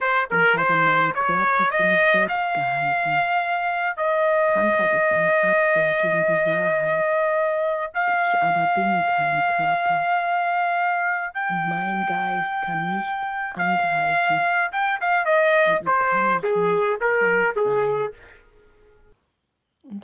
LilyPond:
\new Staff \with { instrumentName = "trumpet" } { \time 4/4 \tempo 4 = 106 c''8 ais'8 c''4 cis''4 dis''4 | f''2. dis''4~ | dis''1~ | dis''2 f''2~ |
f''1 | g''1 | f''2 g''8 f''8 dis''4 | c''4 gis'4 ais'4 gis'4 | }